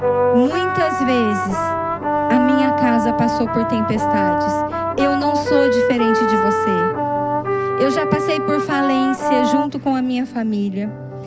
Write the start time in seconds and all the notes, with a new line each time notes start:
0.00 B3
0.50 F#4
1.51 E4
2.03 D4
3.44 E4
3.98 D4
4.71 E4
4.98 F#4
5.21 D4
5.45 B4
5.98 A4
6.94 D4
7.44 G4
8.69 F#4
9.19 D4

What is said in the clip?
muitas vezes a minha casa passou por tempestades. Eu não sou diferente de você. Eu já passei por falência junto com a minha família.